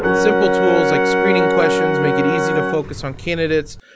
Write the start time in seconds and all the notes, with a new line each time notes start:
0.00 F#3 C#4 A#4 F#5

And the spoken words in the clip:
Simple tools like screening questions make it easy to focus on candidates